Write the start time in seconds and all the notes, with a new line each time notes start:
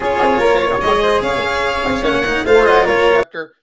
0.00 C#4 F4 G#4 C#5
0.21 C4
0.39 A#3 A#4
0.61 C#5
0.81 G#3 G#4 D#5
1.01 C5
1.21 C#4 C#5 F5
1.84 C4
2.02 A#3 C#4 F#5
2.26 D#4
2.44 A3 F4 C5 F5
2.65 D#5
2.84 A#3 A#4 C#5